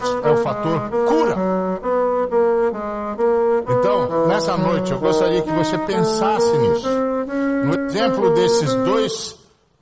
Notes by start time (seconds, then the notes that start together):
0.00 B3
0.22 A#3
0.45 G#3
0.90 A#3
1.34 F#3
1.81 B3
2.30 A#3
2.71 G#3
3.16 A#3
3.65 B3
4.07 E3
4.55 F#3
4.99 D#3
5.45 D#4
5.90 A3
6.35 A#3
6.82 C4
7.26 C#4
7.98 C4
8.19 A#3
8.64 C4